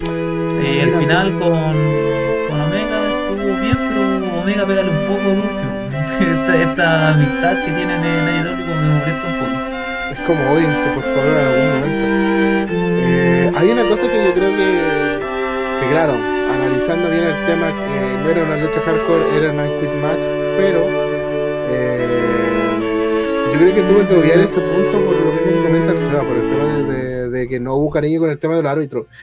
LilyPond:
<<
  \new Staff \with { instrumentName = "violin" } { \time 4/4 \tempo 4 = 71 b'2 c''4 d''4 | e''4 d''2 e''4 | g''4. f''8 e''4. f''8 | g''4 f''4 g''4 a''4 |
ais''8 a''8 g''4 a''2 | g''4 e''2 d''4~ | d''2 e''4 cis''4 | d''4 cis''8 b'4. a'4 | }
  \new Staff \with { instrumentName = "violin" } { \time 4/4 gis'2 a'4 g'4~ | g'1~ | g'1~ | g'4 c''4 ais'4 a'4 |
d''8 c''8 ais'4 e''4 d''4~ | d''2 cis''4 a'4~ | a'2 b'4 a'4~ | a'8 gis'8 a'4. gis'8 e'4 | }
  \new Staff \with { instrumentName = "viola" } { \time 4/4 e'2. d'4 | c'4 b2 c'4 | d'8 c'8 d'4 c'2 | d'4 c'4 e'4 f'4~ |
f'4 g'2 fis'4 | b'2 a'8 g'8 fis'4~ | fis'2 e'2 | d'8 e'8 fis'4 e'8. d'16 cis'4 | }
  \new Staff \with { instrumentName = "cello" } { \time 4/4 e2 a4 b4 | c'4 g2 c'4 | b2 c'2 | b4 a4 g4 f4 |
ais4 dis'8 d'8 c'4 d'4 | g2 a4 d4~ | d2 gis4 a8 cis'8 | fis8 e8 d4 e4 a,4 | }
>>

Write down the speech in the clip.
Y el final con, con, Omega estuvo bien, pero Omega pégale un poco el último. esta, amistad que tienen en AEW como que me molesta un poco. Es como odiense, por favor, en algún momento. Eh, hay una cosa que yo creo que, que claro, analizando bien el tema, eh, no era una lucha hardcore, era una quit match, pero eh, yo creo que tuve que obviar ese punto por lo mismo que comenta el Seba, por el tema de, que no hubo cariño con el tema del árbitro.